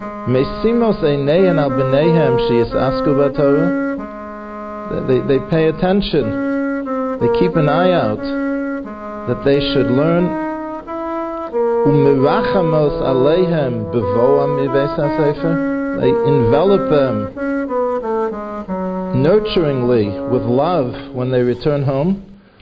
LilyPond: \new Staff \with { instrumentName = "bassoon" } { \time 4/4 \tempo 4 = 90 gis2 cis'8 c'8 ais4 | c'4 cis'4 gis2~ | gis4~ gis16 cis'4 c'8 ais8 c'8.~ | c'16 cis'4 gis4 cis'4 dis'8.~ |
dis'16 e'4 ais4 b4 e8.~ | e4 b4 e'8 dis'8 cis'4 | ais4 c'4 cis'8 b8 a8 gis8 | fis4 gis4 cis2 | }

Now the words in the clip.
They, they, they pay attention. They keep an eye out that they should learn Bevoam They envelop them nurturingly with love when they return home.